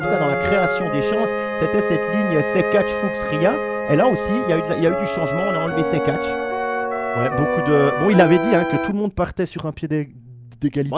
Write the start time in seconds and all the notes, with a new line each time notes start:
0.00 F3 G#4 C#5 F5
0.44 F#3
0.80 G#3 C5 D#5
4.86 C#4 C#5 E5
5.66 A#3 C#4 F#5
6.50 F#4
6.90 E5
7.30 B3 B4 D5
8.10 E4 G5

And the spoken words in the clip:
cas dans la création des chances, c'était cette ligne Sekach, Fuchs, Ria. Et là aussi, il y, a eu il y a eu du changement, on a enlevé Sekach. Ouais, beaucoup de. Bon, il avait dit hein, que tout le monde partait sur un pied d'égalité.